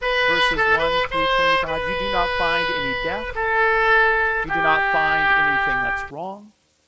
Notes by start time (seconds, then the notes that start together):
0.01 B4
0.56 A4
0.78 B4
1.11 C5
1.66 B4
3.35 A4
4.48 G4